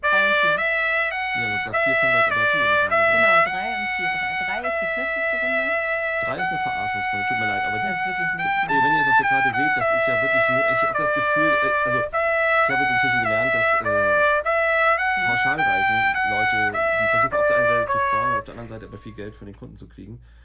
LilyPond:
\new Staff \with { instrumentName = "trumpet" } { \time 4/4 \tempo 4 = 104 d''4 e''4 fis''4 e''4 | d''4 e''4 fis''2 | e''2. fis''4~ | fis''2~ fis''8 g''8 a''4 |
g''8 fis''8 e''2 d''4~ | d''4 e''4 fis''4 e''4 | d''4 e''4 fis''4 g''4 | fis''4 e''4 d''4 cis''4 | }